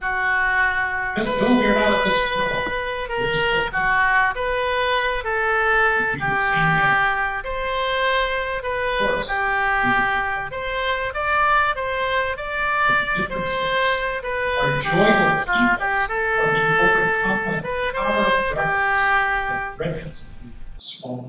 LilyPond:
\new Staff \with { instrumentName = "oboe" } { \time 4/4 \tempo 4 = 97 fis'2 b'2~ | b'4 ais'4 fis'4 b'4~ | b'8 a'4. g'2 | c''2 b'4 g'4~ |
g'4 c''4 d''4 c''4 | d''4. c''4. b'4 | g'4 f'8 g'8 a'2~ | a'8 b'8 c''4 g'2 | }